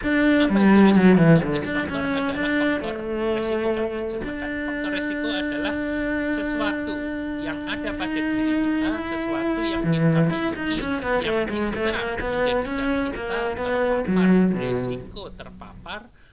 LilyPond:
\new Staff \with { instrumentName = "cello" } { \time 4/4 \tempo 4 = 128 d'4 g4 fis8 e8 d8 d'8 | cis'4 d'4 a2~ | a4 d'2.~ | d'1~ |
d'4 dis'2 e'4~ | e'4 e4 e'8 dis'8 cis'8 b8 | a8 gis8 a8 ais8 b4 cis'4 | ais4 b4 fis4 b,4 | }